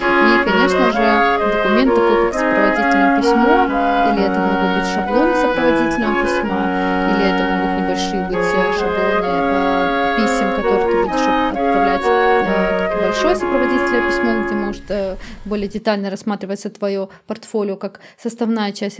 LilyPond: <<
  \new Staff \with { instrumentName = "flute" } { \time 4/4 \tempo 4 = 130 cis''4. dis''8 f''4 dis''4 | cis''4 dis''4 f''4 fis''4 | f''4 fis''2. | gis''2 fis''2~ |
fis''2 gis''4 fis''16 dis''8. | f''2. fis''8 ais''8 | gis''4 f''4 fis''4 dis''4~ | dis''4 cis''2. | }
  \new Staff \with { instrumentName = "oboe" } { \time 4/4 gis'4 ais'8 c''8 cis''4 c''4 | ais'4 gis'2 ais'4 | b'4 ais'2 b'4~ | b'4 cis''8 b'8 ais'2~ |
ais'2 cis''4 c''4 | cis''1 | dis''4 cis''2. | c''4 gis'2. | }
  \new Staff \with { instrumentName = "clarinet" } { \time 4/4 f'4 fis'4 gis'4. fis'8 | f'4 dis'4 cis'2~ | cis'2. dis'4 | e'4 f'4 cis'2~ |
cis'2 gis'2~ | gis'2. fis'8 f'8 | dis'4 gis'4 fis'4 ais'4 | gis'8 fis'8 f'2. | }
  \new Staff \with { instrumentName = "bassoon" } { \time 4/4 cis'4 fis4 cis4 gis4 | ais4 c'4 cis'4 ais4 | gis4 fis2 b4 | e4 cis4 fis2~ |
fis2 f8 fis8 gis4 | cis'2 c'4 ais4 | c'4 cis'4 ais4 fis4 | gis4 cis2. | }
>>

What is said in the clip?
И, конечно же, документ такой, как сопроводительное письмо, или это могут быть шаблоны сопроводительного письма, или это могут небольшие быть э, шаблоны э, писем, которые ты будешь отправлять, э, как и большое сопроводительное письмо, где может э, более детально рассматриваться твое портфолио как составная часть